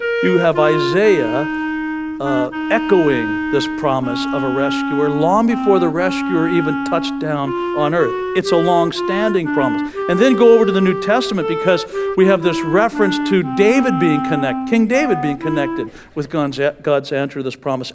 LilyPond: \new Staff \with { instrumentName = "clarinet" } { \time 4/4 \tempo 4 = 121 ais'4 f'4 dis'2~ | dis'8 d'8 dis'2. | cis'2. c'4 | cis'2. f'4 |
fis'4 g'4 f'4 d'4 | g'2. a'4 | g'8 f'8 e'4 d'4 c'4~ | c'2 b4 e'4 | }